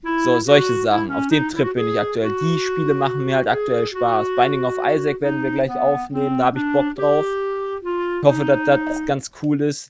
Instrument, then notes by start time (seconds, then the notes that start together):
clarinet
0.03 E4
0.44 F#4
0.89 E4
1.08 C#4
1.29 D#4
1.53 E4
1.62 F#4
1.75 G#4
2.21 F#4
3.48 G#4
3.91 F#4
5.19 D#4
5.65 B3
6.10 C4
6.51 D4
6.95 G4
7.82 F4
8.25 D#4